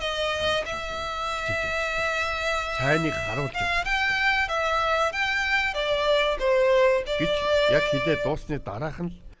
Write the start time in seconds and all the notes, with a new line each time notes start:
0.00 D#5
0.65 E5
3.53 F5
3.84 G5
4.48 E5
5.12 G5
5.74 D5
6.39 C5
7.06 D5